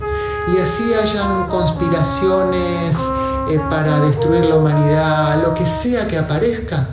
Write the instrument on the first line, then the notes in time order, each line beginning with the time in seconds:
trombone
0.00 G#4
1.20 F4
1.48 D#4
1.75 C#4
2.95 C4
3.54 C#4
3.84 C4
4.14 A#3
4.70 D#4